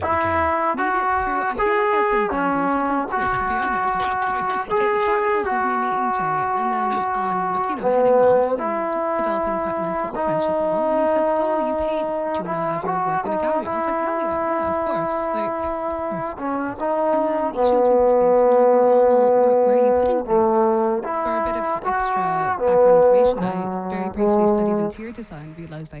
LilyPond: \new Staff \with { instrumentName = "trombone" } { \time 4/4 \tempo 4 = 77 e'4 fis'4 gis'4 cis'4 | fis'2 gis'4 fis'4~ | fis'2 b4 e'4~ | e'4 dis'2. |
e'8 fis'8 dis'8 e'2~ e'8~ | e'4 cis'8 dis'4 b4.~ | b2 a4 e'4 | fis'4 b4 fis4 gis4 | }